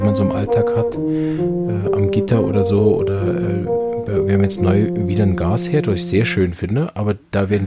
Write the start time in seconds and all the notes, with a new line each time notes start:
0.00 C4
0.47 A#3
0.93 D#3
1.37 F3
1.83 G3
2.30 C4
2.52 A#3
2.76 A3
2.97 G3
3.19 F3
3.65 A#3
4.10 G3
4.57 F3